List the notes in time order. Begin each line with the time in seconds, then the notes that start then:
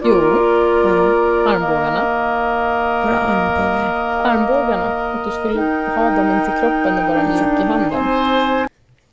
0.00 A#3 F4 A#4 D5
1.57 D#3 A#3 D#5
5.53 D#4 G5
7.13 D4
7.89 C4 C5 G#5